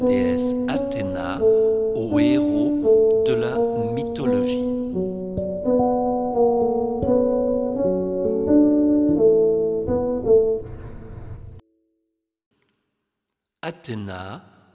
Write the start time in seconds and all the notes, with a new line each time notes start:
0.00 B3
0.70 C#4
1.38 A3
2.11 D4
2.83 A3
3.53 A#3
4.23 B3
4.93 F#3
5.65 B3
6.33 A#3
7.06 B3
7.75 C#4
8.46 D4
9.16 A3
9.87 B3
10.24 A3